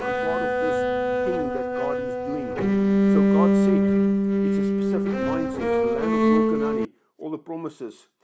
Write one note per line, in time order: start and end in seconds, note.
0.00 2.57 B3
2.59 5.12 G3
5.12 5.55 C4
5.60 6.00 A#3
6.00 6.85 A3